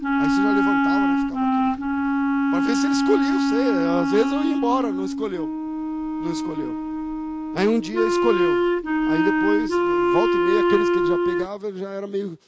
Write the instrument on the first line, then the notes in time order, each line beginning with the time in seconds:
clarinet
0.00 C#4
1.32 C4
1.78 C#4
5.29 D#4
7.93 F4
8.82 D#4
9.68 F4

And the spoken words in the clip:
Aí você já levantava, né? Ficava aquele. Para ver se ele escolhia você. Às vezes eu ia embora, não escolheu. Não escolheu. Aí um dia escolheu. Aí depois, volta e meia, aqueles que ele já pegava, ele já era meio.